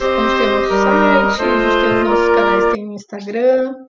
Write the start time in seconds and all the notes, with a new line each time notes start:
0.00 C4 G4 C5 D#5
0.69 G3 A#4
1.37 A3 F4 C5
2.05 A#3 A#4 D5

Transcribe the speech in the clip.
a gente tem o nosso site, a gente tem os nossos canais, tem o Instagram,